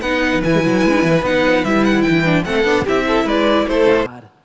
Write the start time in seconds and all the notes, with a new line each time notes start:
0.00 B3 D#4 B4 F#5
0.43 E3 E4 G#5
0.64 F#3
0.84 G#3
1.02 E3
1.22 B3 D#4 F#5
1.64 G3 E4 E5
1.84 F#5
2.02 E3 G5
2.24 D4
2.43 A3 C4 A4 F#5
2.64 B3 D4
2.84 C4 E4 G4 E5
3.07 A4
3.25 G#3 B4 D5
3.67 A3 A4 C5